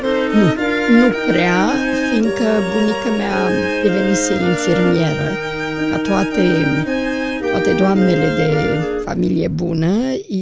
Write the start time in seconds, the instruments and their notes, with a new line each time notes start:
0.00 tuba C4, cello D#4, clarinet A4, violin C5
0.30 violin D#5
0.56 tuba D4, cello F4, clarinet A#4, violin F5
1.12 cello D#4, tuba D#4, violin G5
1.67 tuba C4, clarinet C5, violin G#5
2.19 tuba G3, cello A#3, clarinet C#5, violin A#5
3.29 tuba G#3, cello D#4, clarinet C5, violin G#5
3.87 violin F5
4.40 tuba A#3, cello D4, clarinet A#4
4.94 tuba D#3, cello D#4, violin G5
5.77 tuba D#4
6.05 violin G#5
6.30 tuba D4, violin G5
6.85 tuba C4, clarinet C5, violin G#5
7.40 tuba A#3, clarinet G4, violin G5
7.93 tuba G#3, clarinet C5, violin F5
8.48 tuba A#3, cello D4, clarinet A#4
8.78 clarinet G#4